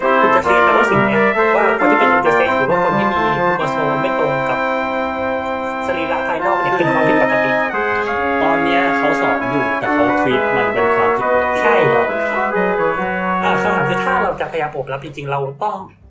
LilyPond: <<
  \new Staff \with { instrumentName = "trumpet" } { \time 4/4 \tempo 4 = 134 c''4 d''4 e''2 | f''4 g''4 a''2 | g''1~ | g''2~ g''16 a''4.~ a''16~ |
a''16 gis''4 fis''8. f''2~ | f''4 gis''4 fis''4 e''4~ | e''4 dis''2 e''4 | dis''8 cis''2.~ cis''8 | }
  \new Staff \with { instrumentName = "trumpet" } { \time 4/4 g'8 a'8 ais'4. d''8 c''8 ais'8 | a'4 d''8 c''2~ c''8~ | c''1~ | c''2.~ c''16 dis''8.~ |
dis''4~ dis''16 c''8. cis''2~ | cis''2 a'8 b'4. | cis''4 b'2.~ | b'2 ais'2 | }
  \new Staff \with { instrumentName = "trombone" } { \time 4/4 e'4 f'4 g'8 ais'8 a'8 g'8 | f'4. e'8 f'2 | e'1~ | e'2~ e'16 f'4 dis'8.~ |
dis'4~ dis'16 gis'2~ gis'8.~ | gis'4 e'4 fis'4 gis'4 | fis'2. e'8 fis'8 | gis'4 fis'2. | }
  \new Staff \with { instrumentName = "bassoon" } { \time 4/4 c'4 ais8 a8 g4 a4 | d'8 c'8 ais8 c'8 f8 g8 a8 f8 | c'1~ | c'2~ c'16 f'4 c'8.~ |
c'4~ c'16 gis4 cis'4.~ cis'16~ | cis'2 d'4 gis4 | ais4 b4 ais4 gis4 | fis8 e8 fis2. | }
>>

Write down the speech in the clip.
คุณจะ treat ไหมว่าสิ่งเนี้ย ว่าคนที่เป็น intersex หรือว่าคนที่มีโครโมโซมไม่ตรงกับ สรีระภายนอกเนี่ยคือเป็นความผิดปกติตอนเนี้ยเขาสอนอยู่แต่เขาทวีตมันเป็นความผิดปกติใช่ถูกต้องอ่าคำถามคือถ้าเราจะพยายามอบรับจริง ๆ เราต้อง